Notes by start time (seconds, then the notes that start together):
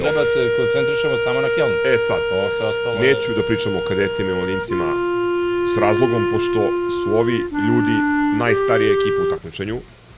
0.03 A#4
4.68 F4
7.50 D4
8.45 G4